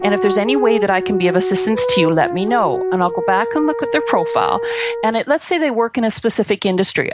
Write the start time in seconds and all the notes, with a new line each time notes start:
0.00 F#4
0.43 G#4
0.87 F#4
1.72 B4
2.19 F4
2.37 F#4
2.47 G#4
2.59 F#4
3.00 A#4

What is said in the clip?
And if there's any way that I can be of assistance to you, let me know. And I'll go back and look at their profile. And it, let's say they work in a specific industry.